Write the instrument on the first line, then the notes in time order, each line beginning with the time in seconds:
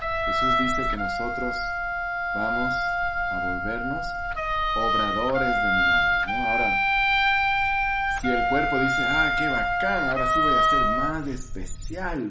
oboe
0.00 E5
0.97 F5
4.35 D#5
5.34 F5
6.26 G5
8.23 F5
10.15 D#5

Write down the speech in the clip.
Jesús dice que nosotros vamos a volvernos obradores de milagros, ¿no? Ahora, si el cuerpo dice, ah, qué bacán, ahora sí voy a ser más especial,